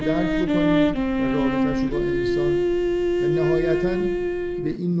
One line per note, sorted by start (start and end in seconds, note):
0.00 0.47 D#4
0.47 0.94 D4
0.94 1.89 C4
1.92 4.76 F4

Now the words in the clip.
درک بکنیم و رابطهش رو با انسان و نهایتا به این